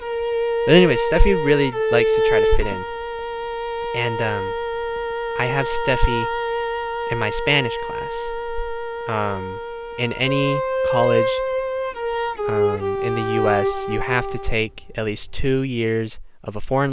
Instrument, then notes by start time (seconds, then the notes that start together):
violin
0.00 A#4
1.72 A4
2.61 A#4
10.22 C5
11.94 A#4
12.36 G#4
12.79 G4